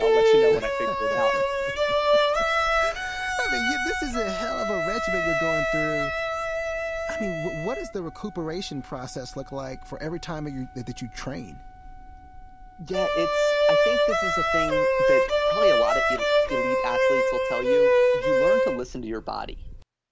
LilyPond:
\new Staff \with { instrumentName = "violin" } { \time 4/4 \tempo 4 = 102 a'4 cis''2 d''4 | e''4 fis''2 e''4~ | e''1~ | e''4. fis''2~ fis''8~ |
fis''1~ | fis''2 d''2 | e''4 c''4 d''4 e''8 d''8 | c''2 b'4 c''4 | }